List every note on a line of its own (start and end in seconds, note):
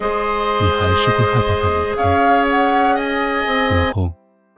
0.00 1.97 G#3
0.00 3.92 G#4
0.00 1.97 C5
0.00 1.94 D#5
1.96 3.45 C#4
1.96 2.95 C#5
1.96 2.45 F5
2.50 2.97 F#5
2.95 3.92 D#5
2.95 3.92 G#5
3.45 3.92 C4